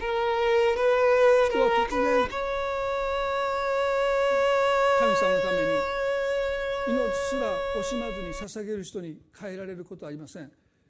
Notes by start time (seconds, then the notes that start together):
0.00 A#4
0.76 B4
1.50 A#4
1.90 B4
2.30 C#5